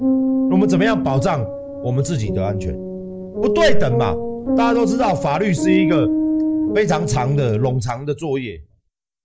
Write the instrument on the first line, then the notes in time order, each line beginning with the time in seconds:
tuba
0.00 C4
1.10 C#4
2.26 F#3
3.34 G#3
3.89 A#3
4.45 C4
5.01 C#4
5.57 D#4
6.67 G#3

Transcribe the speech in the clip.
我们怎么样保障我们自己的安全？不对等嘛？大家都知道，法律是一个非常长的、冗长的作业。